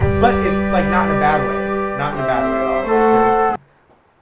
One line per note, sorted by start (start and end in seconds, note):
0.00 2.12 G3
0.00 2.85 G4
0.00 2.14 B4
0.00 2.13 D5
2.14 2.84 C4
2.14 3.56 C5
2.14 2.86 E5
2.84 3.55 A3
2.84 3.56 A4
2.84 3.56 F#5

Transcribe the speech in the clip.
but it's like not in a bad way, not in a bad way at all. Like there's.